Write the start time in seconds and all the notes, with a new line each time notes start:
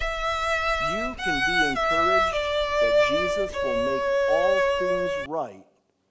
0.00 E5
1.18 F#5
1.75 E5
2.32 D5
3.53 C#5